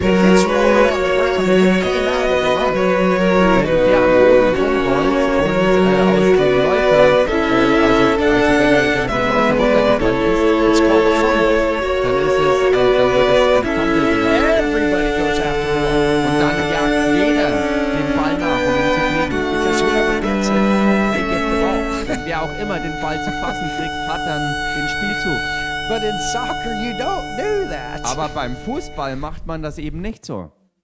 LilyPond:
<<
  \new Staff \with { instrumentName = "violin" } { \time 4/4 \tempo 4 = 66 cis''2 dis''4 cis''4 | b'4 cis''2 d''4 | e''4 fis''4 e''8 d''8 cis''4~ | cis''2 d''4 e''4 |
fis''1~ | fis''16 g''4 fis''4 e''4.~ e''16~ | e''16 fis''2.~ fis''8.~ | fis''1 | }
  \new Staff \with { instrumentName = "violin" } { \time 4/4 ais'8 b'8 cis''4. b'4 ais'8 | fis'2 ais'4 b'4 | a'2 b'4 a'4~ | a'4 cis''4 b'4 a'4~ |
a'1~ | a'16 b'4 fis'4 b'4 a'8.~ | a'1~ | a'1 | }
  \new Staff \with { instrumentName = "viola" } { \time 4/4 fis'2.~ fis'8. e'16 | dis'4 cis'4 fis'2 | e'4 d'4 b4 e'4~ | e'4 fis'2 e'4 |
d'1~ | d'2.~ d'16 cis'8.~ | cis'16 d'2.~ d'8.~ | d'1 | }
  \new Staff \with { instrumentName = "cello" } { \time 4/4 fis8 gis8 ais8 fis8 b4 fis4 | b,4 ais4 fis4 b4 | cis'4 d'4 gis4 a4~ | a4 ais4 b4 cis'4 |
d'4 d4~ d16 d'4 cis'8.~ | cis'16 b4 a4 g4 a8.~ | a16 d2.~ d8.~ | d1 | }
>>